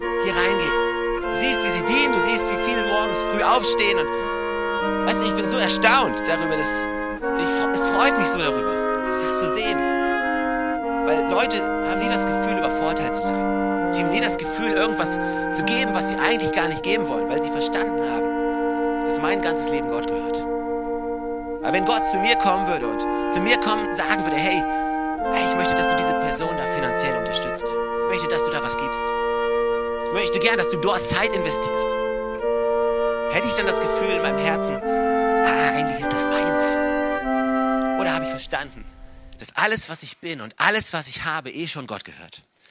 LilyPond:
<<
  \new Staff \with { instrumentName = "flute" } { \time 4/4 \tempo 4 = 50 cis''4 f''4. dis''8 cis''4 | dis''8 cis''8 c''4 cis''4 dis''4 | f''1 | g''2 f''2~ |
f''2 g''4 gis''4 | g''4 f''4 dis''4 d''4~ | d''2 c''4 d''4 | e''4 f''4 d''4 e''4 | }
  \new Staff \with { instrumentName = "oboe" } { \time 4/4 ais'4 c''8 ais'8 c''4 ais'4~ | ais'4 gis'4 fis'8 f'8 dis'4 | gis'4 ais'2.~ | ais'1~ |
ais'1~ | ais'4 c''4 a'4 ais'4~ | ais'2 c''4 ais'4~ | ais'4 a'4 g'2 | }
  \new Staff \with { instrumentName = "clarinet" } { \time 4/4 f'1 | dis'2 cis'4 gis'8 fis'8 | f'8 dis'8 cis'8 dis'4. d'4 | dis'2 d'2~ |
d'2 dis'4 f'4 | dis'4 c'4 f'2~ | f'1 | g'4 c'4 d'4 c'4 | }
  \new Staff \with { instrumentName = "bassoon" } { \time 4/4 ais4 a2 ais8 gis8 | g4 gis4 ais4 c'4 | cis'8 c'8 ais8 gis8 g8 gis8 g8 f8 | dis8 f8 g8 dis8 ais2~ |
ais2 dis'4 d'4 | dis'4 a4 f4 ais4~ | ais2 a4 ais4 | a8 g8 a4 b4 c'4 | }
>>